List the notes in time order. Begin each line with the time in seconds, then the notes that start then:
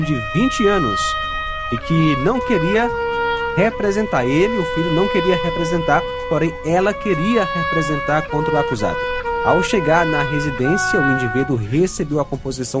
0.00 D#5
1.81 C#5
2.34 B4
2.77 A#4
3.70 B4
6.90 C#5
8.28 A#4
8.79 B4
9.23 A#4
9.68 B4
10.62 F#4